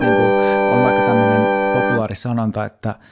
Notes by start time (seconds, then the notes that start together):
0.00 G3 D4 B4 G5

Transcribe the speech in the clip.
niin kuin, on vaikka tämmöinen populaarisanonta, että